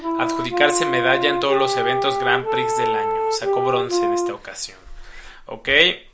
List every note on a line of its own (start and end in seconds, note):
0.00 0.48 E4
0.48 1.44 F4
1.45 2.41 G4
2.42 3.39 A4
3.40 3.86 G4
3.86 4.35 F4